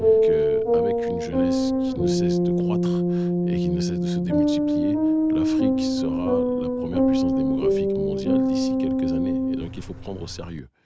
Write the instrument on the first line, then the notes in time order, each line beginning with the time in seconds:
tuba
0.00 A3
0.65 A#3
1.31 C4
1.98 F3
4.29 D4
4.93 D#4
5.58 C4
6.25 B3
6.93 C4
7.60 G3
8.25 C4